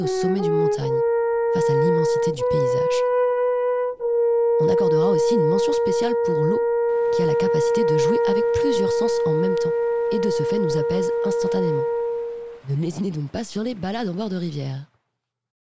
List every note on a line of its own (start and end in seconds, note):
0.00 0.38 F#4
0.38 0.78 G#4
0.81 2.38 A#4
2.38 3.95 B4
3.99 12.64 A#4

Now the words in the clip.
au sommet d'une montagne, face à l'immensité du paysage. On accordera aussi une mention spéciale pour l'eau, qui a la capacité de jouer avec plusieurs sens en même temps et de ce fait nous apaise instantanément. Ne lésinez donc pas sur les balades en bord de rivière.